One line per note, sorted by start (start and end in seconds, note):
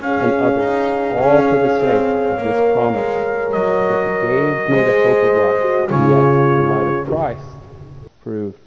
0.00 0.58 C#4
0.00 1.19 C#4
0.00 1.21 G#4
0.00 3.52 F5
0.58 1.17 D#4
1.19 1.78 C#4
1.19 2.37 G#4
1.19 4.71 C#5
1.78 2.37 C4
2.37 2.95 A#3
2.37 4.74 A#4
2.95 3.54 G#3
3.52 4.72 F#3
3.52 5.87 D#5
4.71 5.90 G#3
4.71 5.60 G#4
4.71 5.89 C5
5.60 5.88 F#4
5.88 7.08 C#3
5.88 7.06 F4
5.88 7.07 G#4
5.88 7.07 C#5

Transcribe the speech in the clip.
and others, all for the sake of this promise that gave me the hope of life, and yet, in light of Christ, proved